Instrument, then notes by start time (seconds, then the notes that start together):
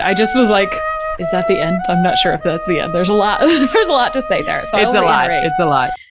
flute
0.00 F#5
0.58 D#5
1.20 E5
1.78 F#5
2.39 D#5
4.77 F#5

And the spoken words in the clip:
I just was like, is that the end? I'm not sure if that's the end. There's a lot. There's a lot to say there. So it's a lot. It's a lot.